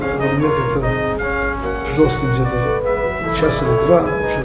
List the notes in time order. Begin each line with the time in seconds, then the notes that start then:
0.00 C#4 G#4 F5
0.19 C4 D#4 D#5
0.39 A#3 F4 A#4 C#5
0.79 C4 D#4 G#4 D#5
1.18 C#4 F5
1.60 A#3 F#4 F#5
1.82 G#4
2.00 F#3 F#4 A#4
2.42 B3 B4 D5
2.62 A3
2.82 G#3 B3 E5
3.03 F#3
3.20 E3 E4 A4
3.41 G#4 D5
3.62 A3 A4 C#5
4.00 G#3 B4 G#5
4.22 D#4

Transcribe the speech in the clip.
которым я как-то пришел с ним где-то час или два, что